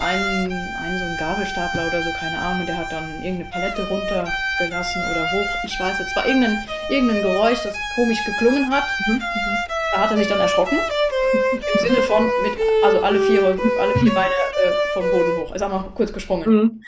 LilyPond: \new Staff \with { instrumentName = "violin" } { \time 4/4 \tempo 4 = 124 f''4 g''2.~ | g''2.~ g''16 f''8 dis''16~ | dis''8. g''4 f''2 g''16~ | g''4.~ g''16 dis''2~ dis''16 |
gis''2 g''4 f''4 | e''4 d''4 e''8 d''8 c''4 | d''8 c''8 b'4 a'4 g'4 | b'4 cis''4 d''4 b'4 | }